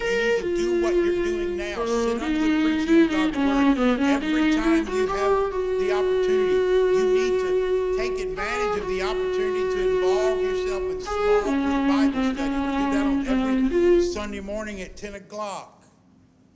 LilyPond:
\new Staff \with { instrumentName = "viola" } { \time 4/4 \tempo 4 = 136 ais'4 f'2. | ais4 dis'4. e'8 dis'8 cis'8~ | cis'8 b8 cis'8 dis'4 e'8 fis'8 g'8~ | g'8 fis'2.~ fis'8~ |
fis'2. gis'4 | fis'1~ | fis'4 gis'4 cis'4. c'8 | cis'2 c'4 f'4 | }